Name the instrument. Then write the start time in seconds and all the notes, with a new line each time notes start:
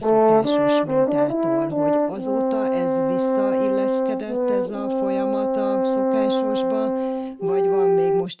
horn
0.01 A3
0.44 D4
0.87 C4
1.07 D4
1.29 E4
1.70 D4
2.15 C4
4.26 B3
4.72 C4
7.39 G4